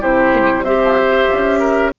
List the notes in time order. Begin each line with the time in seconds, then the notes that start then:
0.00 C3 E4 G4 C5
0.62 C4 G4 C5 E5
1.32 C#4
1.59 A#4